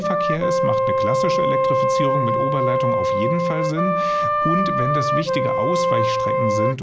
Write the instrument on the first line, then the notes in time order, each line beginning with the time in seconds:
saxophone
0.00 D5
0.38 C5
3.74 D5
5.25 C5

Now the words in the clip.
Verkehr ist, macht eine klassische Elektrifizierung mit Oberleitung auf jeden Fall Sinn. Und wenn das wichtige Ausweichstrecken sind